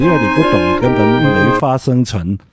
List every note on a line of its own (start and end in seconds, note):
0.00 0.40 C4
0.00 0.40 D#4
0.00 0.79 C5
0.00 0.81 G#5
0.40 0.82 D4
0.40 0.80 F4
0.79 1.60 D#4
0.79 1.22 G4
0.79 1.20 A#4
0.79 1.60 G5
1.22 1.60 G#4
1.22 1.60 C5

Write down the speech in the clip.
因为你不懂，你根本没法生存。